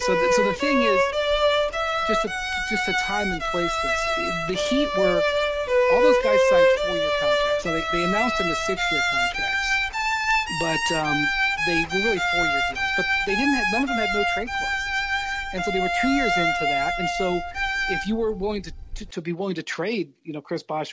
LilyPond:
\new Staff \with { instrumentName = "violin" } { \time 4/4 \tempo 4 = 106 b'4 cis''4 d''4 e''4 | fis''2 e''2 | d''2 b'4 c''4 | d''4. e''2 f''8~ |
f''8 g''4 a''4 ais''4 g''8~ | g''8 gis''8 g''8 f''4 g''4 gis''8~ | gis''8 f''4 g''2 f''8~ | f''2. g''4 | }